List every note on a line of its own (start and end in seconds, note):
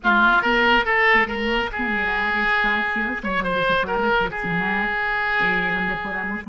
0.03 0.42 F4
0.42 0.85 A#4
0.85 1.27 A4
1.27 1.70 A#4
1.71 3.21 G#4
3.23 3.43 C#5
3.43 3.86 C5
3.87 4.30 A#4
4.31 6.44 G#4